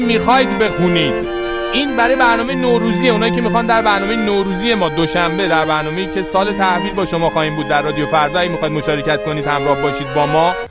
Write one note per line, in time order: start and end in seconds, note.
0.00 0.29 F3
0.00 0.61 C4
0.00 0.29 A4
0.00 1.22 F5
0.29 0.60 G3
0.29 0.63 A#4
0.63 1.24 A3
0.63 1.86 F4
0.63 1.22 C5
1.22 1.84 A#3
1.22 1.84 D5
1.22 2.47 G5
1.84 2.46 C4
1.84 2.46 E4
1.84 3.70 C5
2.46 3.71 F3
2.46 4.32 F4
2.46 3.71 A5
3.70 4.33 D4
3.70 6.95 A#4
3.70 4.29 F5
4.29 8.81 D#4
4.29 6.33 D#4
4.29 6.30 G5
6.32 6.95 G3
6.32 6.93 A#5
6.93 9.43 G#3
6.93 9.43 C5
6.93 8.79 G#5
8.79 10.04 G#4
8.79 9.41 D#5
9.41 10.05 C#4
9.41 10.66 C#5
9.41 10.03 F5
10.04 10.36 C4
10.04 10.66 A#4
10.04 10.67 F#5
10.37 10.67 A#3